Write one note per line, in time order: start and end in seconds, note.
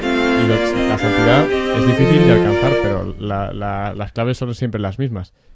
0.00 0.49 A3
0.00 0.51 C4
0.00 1.00 F4
0.00 0.48 F5
0.48 0.98 A#3
0.48 0.72 A#3
0.48 0.73 D5
0.72 0.97 C4
0.72 0.97 D#5
0.97 1.49 B3
0.97 1.49 D4
0.97 1.96 G4
0.97 1.47 F5
1.50 1.98 C4
1.50 1.99 C4
1.50 2.47 D#5
1.96 2.47 F3
1.96 2.97 F4
1.96 2.45 A4
2.47 2.97 A#3
2.47 2.98 A#4
2.47 2.97 D5